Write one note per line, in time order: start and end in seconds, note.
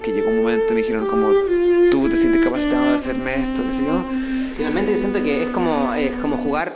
0.00 0.99 A4
0.99 1.47 G4
1.47 1.98 F4
2.02 2.53 E4
2.54 3.02 D4
3.02 4.54 C4
4.57 6.61 B3